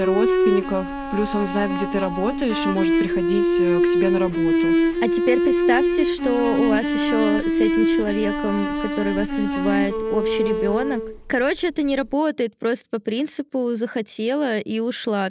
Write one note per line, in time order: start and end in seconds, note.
0.00 0.61 F#4
0.61 2.46 C#4
2.48 2.76 D4
2.76 3.07 E4
3.07 4.30 F4
4.33 4.93 E4
4.93 6.17 F4
6.18 6.80 C#4
6.81 7.42 D4
7.42 8.04 E4
8.06 9.28 D4
9.28 9.88 C#4
9.88 11.12 A3